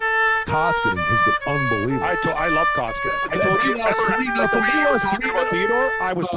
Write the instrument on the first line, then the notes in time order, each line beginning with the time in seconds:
oboe
0.00 A4
0.48 A#4
0.95 D5
1.40 C#5
1.89 A4
2.35 D5
2.86 C#5
3.29 D5
3.79 A4
4.25 G4
5.22 A4